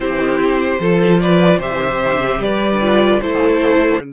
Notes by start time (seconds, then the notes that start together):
0.00 C4 E4 G4 C5
0.79 F3 F4 A4
1.19 B4 D5
1.58 C3 G4 C5 E5
2.38 G3 B4 D5
2.81 F4
3.20 A3 E4 A4 C5